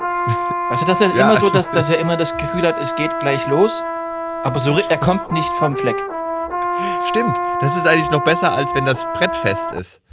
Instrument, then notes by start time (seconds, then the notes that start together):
trombone
0.00 F4
1.63 E4
5.30 F4
5.72 G4
6.10 E4
6.50 F4
8.94 E4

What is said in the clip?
Weißt du, dass er Ja. immer so, dass, dass er immer das Gefühl hat, es geht gleich los, aber so, er kommt nicht vom Fleck. Stimmt, das ist eigentlich noch besser, als wenn das Brett fest ist.